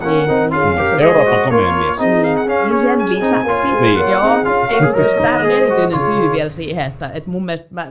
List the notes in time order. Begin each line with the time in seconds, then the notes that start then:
0.00 A#3 C#4 A#4 F#5
0.28 C4 D#4
0.50 C#4 F4 G#4 F5
0.76 G4 A#4
0.98 G#3 G#4 C5 D#5
1.26 F#4
1.50 A#3 F4 A#4 C#5
1.97 C4 D#4 G#4 D#5
2.23 F5
2.36 F#5
2.46 C#4 F5
2.71 C#5
2.98 G#5
3.20 C4 D#4
3.43 A#3 F4 C#5
3.67 G#3 C5
3.95 A#3 C#5 F#5
4.20 C4 D#4 G#4
4.44 C#4 F4 F5
4.69 A#3 F#4 C#5
4.82 G#4
4.94 F#3 A#4 D#5
5.18 D#3 D#4
5.39 G#3 G#4
5.46 C5
5.69 F#4
5.91 C#3 F4 G#4 C#5